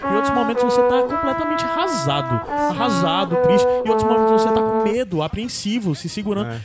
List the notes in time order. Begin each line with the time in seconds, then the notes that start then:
0.02 C#4
0.54 B3
1.09 E4
2.49 D4
2.75 C#4
3.29 B3
3.84 A3